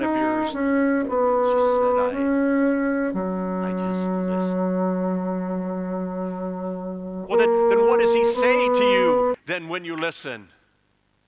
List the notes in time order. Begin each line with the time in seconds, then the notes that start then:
0.00 D#4
0.53 C#4
1.09 B3
2.10 C#4
3.13 F#3
7.30 A#3
8.33 B3